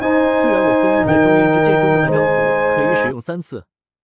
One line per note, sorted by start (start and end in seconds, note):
0.00 1.03 D#4
0.00 3.11 D#4
0.00 1.05 C5
0.00 1.05 G#5
1.05 2.07 D#3
1.05 2.06 A#4
1.05 2.10 G5
2.06 3.11 G#3
2.06 3.09 C5
2.06 3.11 G#5